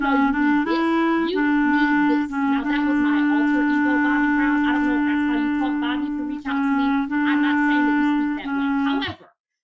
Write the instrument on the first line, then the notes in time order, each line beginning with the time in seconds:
clarinet
0.00 C#4
0.31 D4
0.64 E4
1.33 D4
2.29 C#4
2.61 D4
6.44 C#4
7.08 D4
8.42 C#4